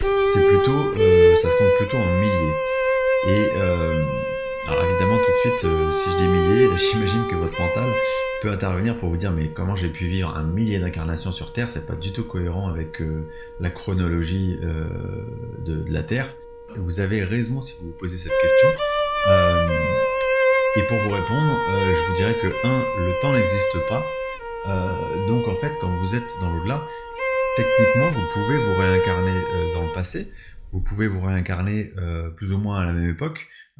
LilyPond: \new Staff \with { instrumentName = "violin" } { \time 4/4 \tempo 4 = 64 g'4 a'8 b'8 c''2~ | c''4 b'4 g'2 | c''4 ais'2.~ | ais'1~ |
ais'2.~ ais'8 c''8 | d''4 c''4. ais'4. | c''2 ais'2~ | ais'4 c''4 ais'2 | }